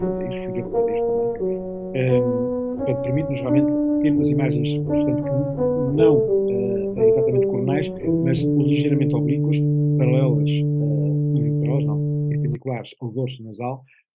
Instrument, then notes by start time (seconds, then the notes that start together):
tuba
0.00 F#3
0.73 A#3
1.38 F#3
2.08 B3
2.78 C#4
3.47 D4
4.15 D3
4.89 D4
5.21 C#4
5.57 B3
5.97 A3
6.27 G3
6.97 A3
7.32 G3
7.65 F#3
8.03 E3
8.35 D3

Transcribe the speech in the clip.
fazer isso, fui eu que fiz isto também, um, portanto, permite-nos realmente ter umas imagens, portanto, que não uh, exatamente coronais, mas ligeiramente oblíquas, paralelas, uh, paralelas não, perpendiculares ao dorso nasal,